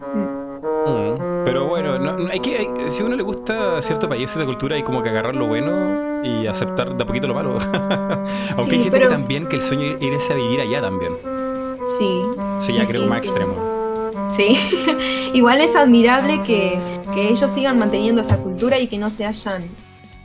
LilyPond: \new Staff \with { instrumentName = "bassoon" } { \time 4/4 \tempo 4 = 102 cis4 dis4 f4 fis4 | b,2 b8 a8 gis4 | a4 d'2 fis4 | g1 |
c'4 b2 c'4 | b4 g4 c'8 b8 a4 | g4 c'4. ais8 gis8 g8 | f4 g4 c2 | }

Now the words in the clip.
Mm. Mm, Pero bueno, no- no- hay que, hay- si a uno le gusta cierto país, cierta cultura, hay como que agarrar lo bueno y aceptar de a poquito lo malo. Aunque Sí, hay gente pero- que también, que el sueño es irse a vivir allá también. Sí. Eso ya Sí, creo sí, más entiendo. extremo. Sí. Igual es admirable que, que ellos sigan manteniendo esa cultura y que no se hayan